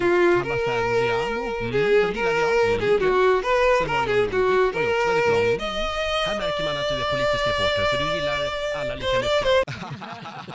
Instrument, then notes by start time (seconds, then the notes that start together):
violin
0.00 F4
0.43 A#4
1.71 G#4
2.14 A#4
2.80 G#4
3.00 F#4
3.42 B4
3.87 A#4
4.07 G#4
4.32 F#4
4.72 A#4
5.58 D#5
6.40 D5
9.01 C5
9.22 D5
9.43 C5